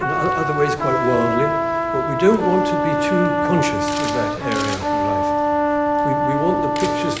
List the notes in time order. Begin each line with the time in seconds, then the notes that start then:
0.00 F#4
0.79 E4
2.39 D4
4.40 C#4
4.80 D4